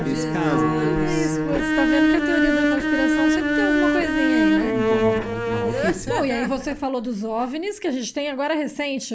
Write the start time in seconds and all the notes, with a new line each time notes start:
0.00 D#3
1.58 D#4
2.18 D4
2.81 D#4
3.40 D4
4.04 D#4
4.61 A3
5.22 A#3